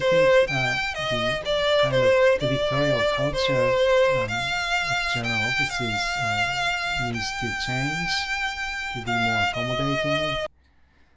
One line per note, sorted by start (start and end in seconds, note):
0.00 0.47 C5
0.47 0.94 G5
0.94 1.42 D#5
1.45 1.90 D5
1.90 2.38 C5
2.40 3.32 D5
3.32 4.27 C5
4.27 5.23 F5
5.23 5.69 G5
5.69 7.12 F5
7.14 9.04 G5
9.06 9.53 F5
9.53 10.47 D#5